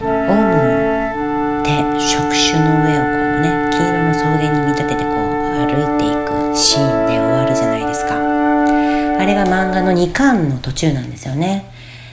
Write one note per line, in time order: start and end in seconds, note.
0.00 1.12 A3
0.00 1.12 C#4
0.00 10.00 A4
0.00 1.12 E5
1.12 5.53 D3
1.12 6.67 D4
1.12 6.68 F#5
5.53 6.64 D4
6.67 7.78 C#4
6.67 7.78 E4
6.67 7.77 E5
7.77 10.00 D4
7.77 10.01 D4
7.77 10.00 F#5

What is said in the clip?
オウムの手触手の上をこうね金色の草原に見立ててこう歩いていくシーンで終わるじゃないですか。あれが漫画の2巻の途中なんですよね。